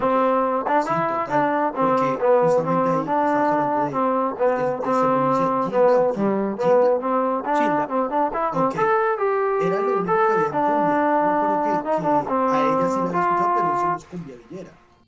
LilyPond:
\new Staff \with { instrumentName = "trombone" } { \time 4/4 \tempo 4 = 137 c'4. d'8 e'4 d'4 | c'4 b4 c'4 d'4~ | d'4 c'4 b4 c'4~ | c'4 b4 g4 b4 |
c'4 d'4 c'8 d'8 e'8 c'8 | a'4 g'2 a'4 | d'2. dis'8 d'8 | c'2 f'2 | }